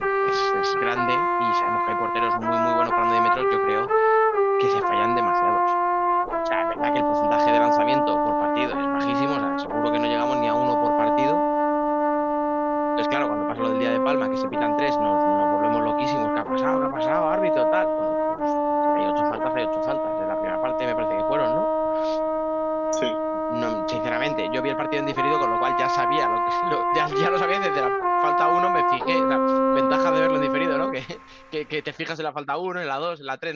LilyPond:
\new Staff \with { instrumentName = "trombone" } { \time 4/4 \tempo 4 = 62 g'4 f'4. e'8 f'8 g'8 | a'8 g'8 f'4. e'8 d'4~ | d'4 cis'4 d'2~ | d'2 c'4 d'4~ |
d'4 c'8 dis'4. d'4 | dis'1~ | dis'2 f'2 | g'4 f'4 c'2 | }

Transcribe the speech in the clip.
es, es grande y sabemos que hay porteros muy, muy buenos parando 10 metros, yo creo que se fallan demasiados. O sea, es verdad que el porcentaje de lanzamiento por partido es bajísimo, o sea, seguro que no llegamos ni a uno por partido, entonces, claro, cuando pasa lo del día de Palma, que se pitan tres, nos, nos volvemos loquísimos. ¿Qué ha pasado? ¿Qué ha pasado? Árbitro, tal. Bueno, pues si hay ocho faltas, hay ocho faltas. En la primera parte me parece que fueron, ¿no? Sí. No, sinceramente, yo vi el partido en diferido, con lo cual ya sabía, lo que, lo, ya, ya, lo sabía desde la falta uno, me fijé. O sea, ventajas de verlo en diferido, ¿no? Que, que, que te fijas en la falta uno, en la dos, en la tres,